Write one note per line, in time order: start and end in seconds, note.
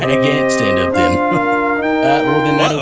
0.00 0.90 C4
0.00 0.91 G4
0.00 1.33 C5
0.00 0.91 D#5
0.90 1.80 D4
0.90 1.76 F4
0.90 1.82 F5
1.33 2.67 A#4
1.76 2.21 D#4
1.76 2.67 D#4
1.76 2.67 G5
2.26 2.67 F4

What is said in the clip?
I can't stand up then. uh, well then that'll